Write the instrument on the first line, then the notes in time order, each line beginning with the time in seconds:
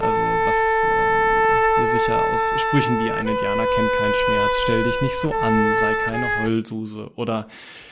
oboe
0.00 A4
3.24 B4
5.30 A4
6.12 G#4